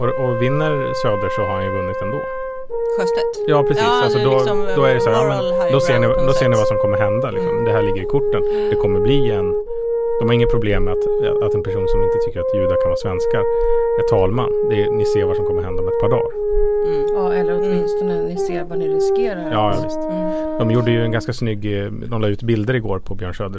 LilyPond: \new Staff \with { instrumentName = "horn" } { \time 4/4 \tempo 4 = 90 c''1 | ais'4 gis'2 ais'4 | c''2. ais'4 | gis'2~ gis'8 ais'4. |
gis'4. ais'4 c''4 ais'8~ | ais'4. gis'2 ais'8~ | ais'8 gis'2. g'16 f'16 | g'4 dis'2. | }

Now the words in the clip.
Och, och vinner Söder så har han ju vunnit ändå. Sjöstedt. Ja precis, Ja, alltså då, liksom, då är det så här, ja, men, då, ser ni, då ser ni vad som kommer hända. Liksom. Det här ligger i korten. Det kommer bli en de har inget problem med att, att en person som inte tycker att judar kan vara svenskar är talman. Det är, ni ser vad som kommer hända om ett par dagar. Ja eller åtminstone ni ser vad ni riskerar. Ja, ja visst. De gjorde ju en ganska snygg, eh, de la ut bilder igår på Björn Söder